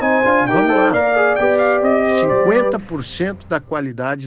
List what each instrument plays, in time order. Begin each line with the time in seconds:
0.00 tuba C4, trombone D#4, horn C5, trumpet G#5
0.24 tuba D4, trombone F4
0.46 tuba D#4, trombone G4, horn A#4, trumpet G5
0.68 trombone A4, horn C5
0.91 tuba A#3, trombone A#4, horn D5, trumpet F5
1.16 trombone G#4
1.35 tuba B3, trombone G4, trumpet G5
1.58 trumpet F5
1.81 tuba C4, trumpet D#5
2.07 horn C5
2.29 tuba G3, trumpet D5
2.55 horn B4